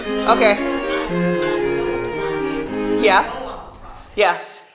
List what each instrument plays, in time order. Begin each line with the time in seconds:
0.00 cello G#3, violin G#4 D#5
0.06 viola C4
0.28 violin F#4
0.55 cello A#3, viola C#4, violin F4 C#5
0.81 viola D#4, violin G4
1.08 cello F3, viola F4, violin G#4 C5
1.35 cello D#3
1.59 cello C#3, violin A#4
1.88 cello A#2
2.11 cello D#3, viola D#4, violin G4
2.39 viola C#4
2.66 cello G#2, viola C4, violin D#4 G#4